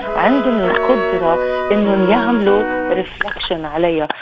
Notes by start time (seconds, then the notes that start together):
0.00 G#3 G#4 B4 E5
0.61 A#3 F#4 C#5
1.20 B3 B4 D#5
1.81 F#3 E4 A#4 C#5
2.43 B2 D#4 F#4 B4